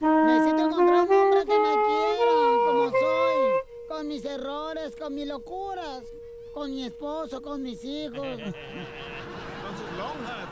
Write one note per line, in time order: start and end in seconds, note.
0.01 0.73 D#4
0.74 1.06 F4
1.06 1.42 G4
1.47 2.16 G#4
2.16 2.88 A#4
2.92 3.63 C5
3.63 10.50 A#4